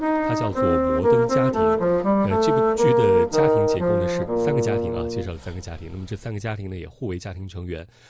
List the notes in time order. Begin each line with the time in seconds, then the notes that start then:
0.00 D#4
0.54 C4
1.02 A#3
1.28 C4
1.52 A3
1.79 F3
2.03 G3
2.29 A3
2.77 A#3
3.31 D#3
3.78 F3
4.25 A#2